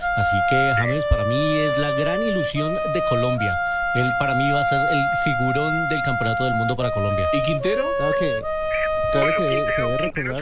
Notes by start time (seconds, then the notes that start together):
0.00 F5
0.84 D5
2.54 D#5
3.37 F5
6.78 D#5
7.59 C#5
8.41 D#5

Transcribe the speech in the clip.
Así que James para mí es la gran ilusión de Colombia. Él para mí va a ser el figurón del campeonato del mundo para Colombia. ¿Y Quintero? Claro que, claro Bueno, que se debe recordar.